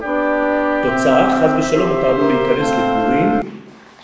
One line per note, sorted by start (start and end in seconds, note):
0.00 0.87 B3
0.00 0.87 D4
0.00 1.71 G4
0.00 0.85 D5
0.85 2.15 C4
0.85 1.73 C4
0.85 2.56 E5
1.72 2.59 G4
1.72 3.42 C5
2.19 2.58 A#3
2.58 3.42 A3
2.58 3.00 C4
2.58 3.42 F5
3.00 3.42 D4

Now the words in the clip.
תוצאה, חז ושלום, אתה עלול להיכנס לפורים